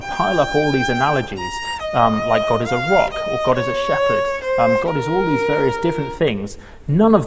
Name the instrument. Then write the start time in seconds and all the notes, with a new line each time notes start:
violin
0.00 G5
1.36 A#5
1.79 D#5
2.65 F5
3.11 D#5
3.54 C#5
4.41 C5
4.86 A#4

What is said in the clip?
pile up all these analogies, um, like God is a rock, or God is a shepherd, um, God is all these various different things. None of